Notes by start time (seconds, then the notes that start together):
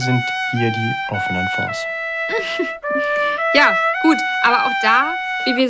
0.00 F#5
0.55 G5
1.13 F#5
1.67 E5
2.83 D5
3.37 E5
3.94 F#5
4.50 G5
5.02 F#5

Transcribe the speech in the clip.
sind hier die offenen Fonds. ja, gut, aber auch da, wie wir